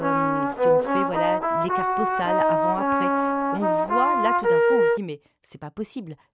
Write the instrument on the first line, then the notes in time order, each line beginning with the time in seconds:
trombone
0.00 C#4
0.56 B3
0.84 C#4
1.14 D#4
1.41 E4
1.68 F#4
2.25 D#4
2.77 C#4
3.60 D#4
3.88 F4
4.43 A#4